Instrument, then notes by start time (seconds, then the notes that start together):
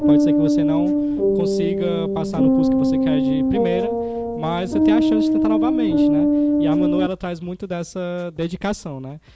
tuba
0.00 D4
1.17 G3
2.36 C4
3.53 A#3
4.71 D#4
5.90 D4